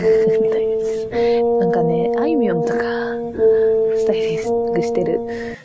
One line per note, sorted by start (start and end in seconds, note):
0.00 1.11 A3
1.12 3.34 A#3
3.36 4.43 A3
4.43 5.55 A#3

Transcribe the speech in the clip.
みたいです。なんかね、あいみょんとか、スタイリストしてる、